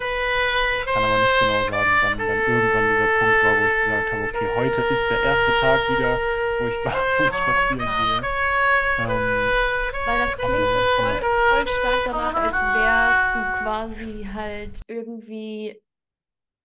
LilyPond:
\new Staff \with { instrumentName = "oboe" } { \time 4/4 \tempo 4 = 139 b'2 c''2 | d''4 a'2.~ | a'2 ais'2~ | ais'1 |
c''4 cis''4 dis''4 cis''4~ | cis''4 b'2 cis''4 | b'2 ais'4 b'4 | dis'8 e'8 fis'2. | }